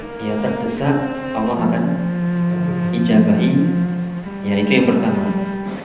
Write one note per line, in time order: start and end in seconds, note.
0.00 0.77 A#3
0.80 1.56 C4
1.56 4.23 F3
4.23 5.77 G3